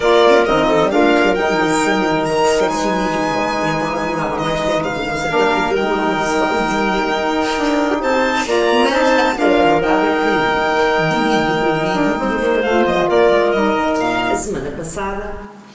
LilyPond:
<<
  \new Staff \with { instrumentName = "violin" } { \time 4/4 \tempo 4 = 133 d''4 dis''4 f''4 g''4~ | g''4 ais''8. g''16 gis''2~ | gis''4.~ gis''16 dis''4 f''4~ f''16~ | f''8. g''2.~ g''16~ |
g''4.~ g''16 a''4 ais''4 a''16~ | a''8. f''4 g''2~ g''16~ | g''1 | f''8 dis''8 d''4 dis''4 f''4 | }
  \new Staff \with { instrumentName = "clarinet" } { \time 4/4 ais'4. a'8 ais'2~ | ais'2 b'2~ | b'2.~ b'8. ais'16~ | ais'1~ |
ais'4.~ ais'16 c''4 d''4 c''16~ | c''8. ais'2.~ ais'16~ | ais'2. c''4~ | c''4 ais'2. | }
  \new Staff \with { instrumentName = "saxophone" } { \time 4/4 f'4 dis'4 f'4 dis'4~ | dis'1~ | dis'2.~ dis'8. d'16~ | d'8. dis'2.~ dis'16~ |
dis'2~ dis'8. f'4 dis'16~ | dis'8. f'4 dis'2~ dis'16~ | dis'1 | f'2 dis'2 | }
  \new Staff \with { instrumentName = "bassoon" } { \time 4/4 ais4 c'4 d'4 dis'4~ | dis'4 dis4 gis2~ | gis2.~ gis8. ais16~ | ais8. dis2. dis'16~ |
dis'8. d'4 c'4 ais4 c'16~ | c'8. d'4 dis'2 dis16~ | dis2 dis'8 d'8 c'8 ais8 | a8 f8 ais8 gis8 g8 dis8 ais,4 | }
>>